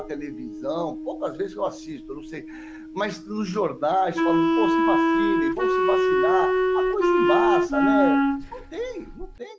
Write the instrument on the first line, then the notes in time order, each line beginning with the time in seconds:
clarinet
0.00 D#4
4.14 E4
5.56 F#4
6.98 F4
7.68 C#4